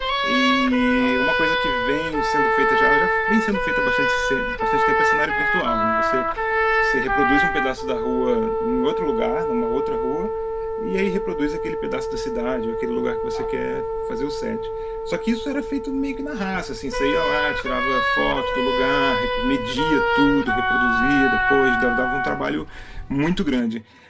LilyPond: \new Staff \with { instrumentName = "oboe" } { \time 4/4 \tempo 4 = 85 cis''4 b'2 a'4~ | a'4 b'4. a'4 gis'8 | e'4 a'4 g'4 a'4~ | a'1~ |
a'1~ | a'1 | b'4 cis''4 b'2 | ais'4 fis'2. | }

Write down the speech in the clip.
E uma coisa que vem sendo feita já, já vem sendo feita bastante, bastante tempo é cenário virtual, né? Você, você reproduz um pedaço da rua em outro lugar, numa outra rua, e aí reproduz aquele pedaço da cidade, ou aquele lugar que você quer fazer o set. Só que isso era feito meio que na raça, assim, você ia lá, tirava foto do lugar, media tudo, reproduzia depois, dava, um trabalho muito grande.